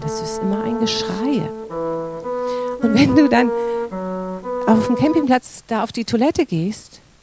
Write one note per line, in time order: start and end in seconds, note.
0.00 1.66 A3
1.69 2.22 E3
2.22 2.77 B3
2.78 3.06 C#4
3.06 3.32 B3
3.32 3.87 A#3
3.90 4.42 F#3
4.42 5.25 B3